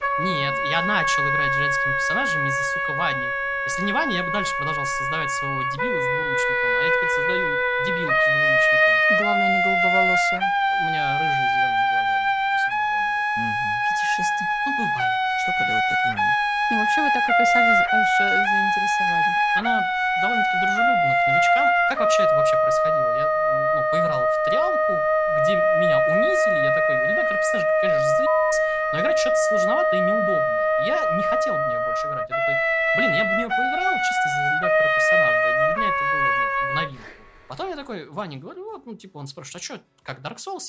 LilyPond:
\new Staff \with { instrumentName = "trumpet" } { \time 4/4 \tempo 4 = 52 cis''1~ | cis''4 b'2 dis''4 | f''4 g''2 gis''4~ | gis''4 fis''4 gis''4 f''8 fis''8 |
gis''4 fis''4 f''4 dis''4~ | dis''1~ | dis''1 | e''4 fis''4 dis''4 cis''4 | }